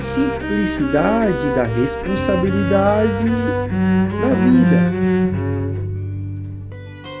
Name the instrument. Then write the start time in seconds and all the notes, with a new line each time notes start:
cello
0.00 A#3
0.40 D#4
0.80 C#4
1.23 B3
1.65 A#3
2.06 C4
2.48 C#4
2.86 A#3
3.28 B3
3.70 F#3
4.11 G#3
4.31 F#3
4.52 F3
4.92 F#3
5.33 C#3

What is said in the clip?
simplicidade da responsabilidade da vida.